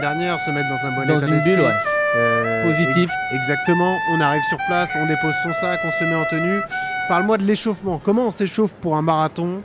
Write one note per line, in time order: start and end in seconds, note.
0.00 1.21 F#5
1.26 1.84 E5
1.84 2.43 D5
2.43 3.04 E5
3.07 3.65 F#5
3.65 4.56 A5
4.58 4.88 G5
4.88 5.48 F#5
5.48 6.69 E5
6.70 7.31 F#5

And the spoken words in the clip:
dernière, se mettre dans un bon Dans état d'esprit. bulle, ouais. Euh, Positif. ex- exactement. On arrive sur place, on dépose son sac, on se met en tenue. Parle-moi de l'échauffement. Comment on s'échauffe pour un marathon?